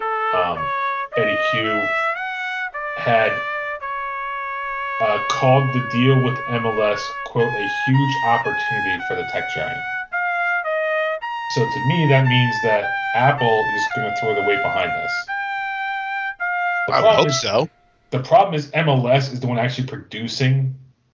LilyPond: \new Staff \with { instrumentName = "trumpet" } { \time 4/4 \tempo 4 = 110 a'4 cis''4 dis''4 e''4 | fis''4 d''2 cis''4~ | cis''1~ | cis''4. gis''4 ais''4 gis''8~ |
gis''8 fis''2 f''4 dis''8~ | dis''8 ais''2 a''4 g''8~ | g''8 a''4 f''2~ f''8 | g''2 f''4 e''4 | }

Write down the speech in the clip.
um, Eddy Cue, had uh, called the deal with MLS quote a huge opportunity for the tech giant. So to me, that means that Apple is going to throw the weight behind this. The I would hope is- so. The problem is MLS is the one actually producing